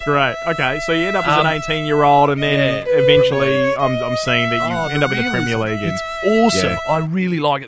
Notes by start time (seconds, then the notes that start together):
0.00 E5
2.37 D#5
2.85 B4
3.31 C#5
3.79 D#5
4.25 E5
4.70 F#5
5.66 E5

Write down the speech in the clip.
Great. Okay, so you end up as an Um, 18 year old, and then yeah, the eventually, I'm I'm seeing that you Oh, end up in the Premier. League. And It's awesome. Yeah. I really like it.